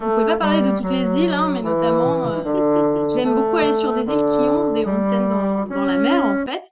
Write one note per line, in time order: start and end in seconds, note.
0.00 0.38 A3
0.41 0.81 G3
0.82 1.63 F#3
1.63 2.43 E3
2.43 3.22 D3
3.22 4.04 A3
4.05 4.84 D3
4.84 5.65 G3
5.69 6.46 C#4